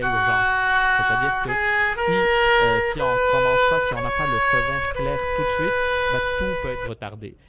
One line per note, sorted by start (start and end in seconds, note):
0.01 1.47 F#4
1.47 1.96 G#4
1.96 2.94 A#4
2.98 3.95 B4
3.95 4.94 C#5
4.94 6.89 B4